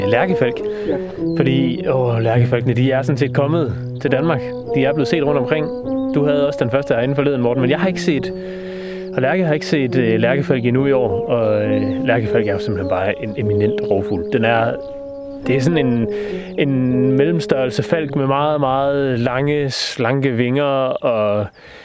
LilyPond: \new Staff \with { instrumentName = "tuba" } { \time 4/4 \tempo 4 = 103 b8 ais8 gis8 fis8 e4 fis4 | b,2. b4 | ais4 b4 c'4 cis'4~ | cis'4 f4 fis2~ |
fis4 f4 fis8 gis8 ais4 | c'4 gis4 cis'4 gis4~ | gis4 cis'4. c'8 ais8 gis8 | fis4 gis2 cis4 | }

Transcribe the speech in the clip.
lærkefalk. Ja. Fordi åh, lærkefalkene, de er sådan set kommet til Danmark. De er blevet set rundt omkring. Du havde også den første herinde forleden, Morten, men jeg har ikke set... Og Lærke har ikke set uh, lærkefalk endnu i år, og uh, lærkefalk er jo simpelthen bare en eminent rovfugl. Den er, det er sådan en, en mellemstørrelse falk med meget, meget lange, slanke vinger, og